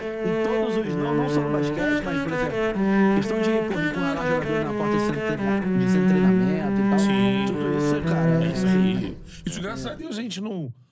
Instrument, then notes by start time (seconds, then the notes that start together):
cello
0.00 A3
0.84 D3
1.77 D4
2.04 C#4
2.29 B3
2.50 A3
2.74 G3
3.23 A3
3.74 D4
3.94 C#4
4.17 B3
4.43 A3
4.66 G#3
5.14 A3
5.38 G3
5.63 F#3
6.60 G3
7.53 D3
8.02 E3
8.54 F#3